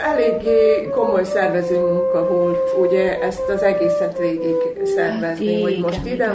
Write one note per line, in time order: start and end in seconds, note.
0.00 0.40 D#5
0.44 0.84 D5
0.84 1.24 C#5
1.26 1.56 D5
1.56 3.14 C5
3.14 3.34 B4
3.36 3.55 C5
3.55 4.14 D5
4.14 4.34 C5
4.36 4.76 B4
4.76 5.16 G4